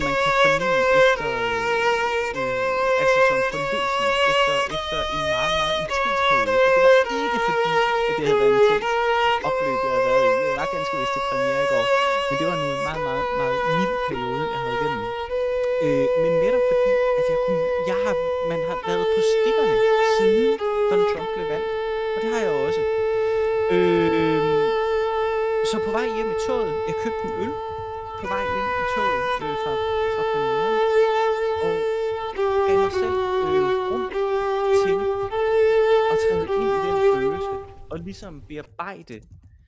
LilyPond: \new Staff \with { instrumentName = "violin" } { \time 4/4 \tempo 4 = 51 cis''8 c''8 ais'4 c''4 cis''4 | dis''4 cis''8 c''8 ais'4 gis'8 ais'8 | c''4 cis''2 b'4 | ais'4 b'2. |
a'4. gis'8 a'2~ | a'1 | b'4 a'2~ a'8 g'8 | fis'4 g'4 a'4 g'4 | }